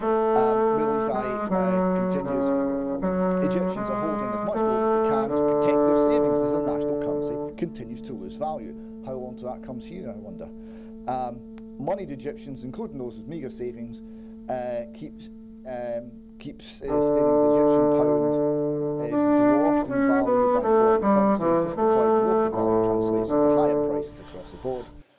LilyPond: \new Staff \with { instrumentName = "bassoon" } { \time 4/4 \tempo 4 = 80 a4. gis8 fis4 cis4 | fis4 gis4 a4 d4~ | d2 a2~ | a1~ |
a1~ | a2~ a8 d4.~ | d4. d'4 cis'8 b8 a8 | g8 e8 a4 a,4 d4 | }